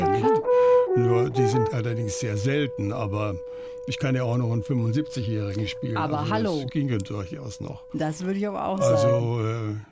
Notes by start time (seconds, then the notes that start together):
0.00 G4
0.22 A4
0.44 B4
0.87 F#4
1.34 G4
1.52 A4
1.74 B4
8.77 C#5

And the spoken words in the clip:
Ja, nicht nur, die sind allerdings sehr selten, aber ich kann ja auch noch einen 75-Jährigen spielen. Aber also hallo. Das ginge durchaus noch. Das würde ich aber auch also, sagen. Also, äh,